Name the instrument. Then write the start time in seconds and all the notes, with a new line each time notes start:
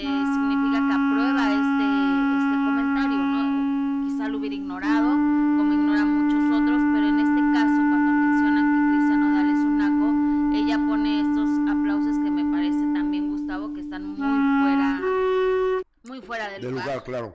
clarinet
0.00 C#4
4.80 D4
14.17 C#4
14.98 F#4